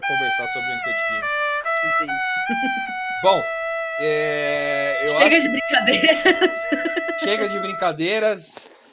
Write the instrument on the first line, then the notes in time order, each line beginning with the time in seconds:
trumpet
0.01 G5
0.42 F#5
0.83 E5
1.22 D5
1.64 E5
2.07 F#5
2.46 G5
2.87 F#5
3.25 E5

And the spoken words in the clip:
conversar sobre Uncut Jam. Sim. Bom, é, Chega acho... de brincadeiras. Chega de brincadeiras.